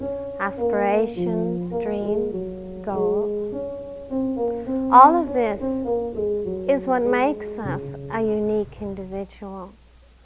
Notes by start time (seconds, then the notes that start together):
0.00 C#4
0.57 A#3
1.15 F3
1.71 A#3
2.03 G#3
2.31 F#3
2.93 G#3
3.52 C#4
4.10 C4
4.36 A#3
4.66 C4
5.26 C#4
5.60 C4
5.84 A#3
6.15 G#3
6.44 F#3
7.03 G#3
7.64 C#3